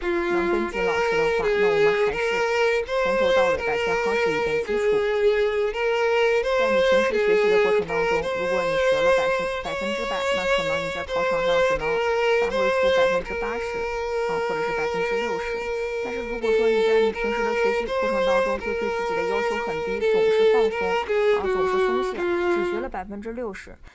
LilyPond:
\new Staff \with { instrumentName = "violin" } { \time 4/4 \tempo 4 = 84 f'4 ais'4 gis'4 ais'4 | c''4 ais'4. gis'4. | ais'4 c''4 gis'4 ais'8 c''8~ | c''4. cis''2 c''8~ |
c''8 ais'4 c''4 ais'4.~ | ais'2. a'4 | ais'4 c''4 ais'2 | a'4 ais'8 gis'8 fis'4 f'4 | }